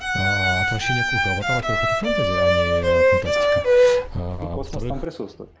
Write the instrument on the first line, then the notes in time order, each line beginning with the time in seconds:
violin
0.00 F#5
0.79 G5
1.41 F5
1.62 E5
2.04 D5
2.82 C5
3.25 D5
3.64 B4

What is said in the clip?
А, отвращение к аватару, во-первых, это фэнтези, а не фантастика. А, ну, космос там присутствует.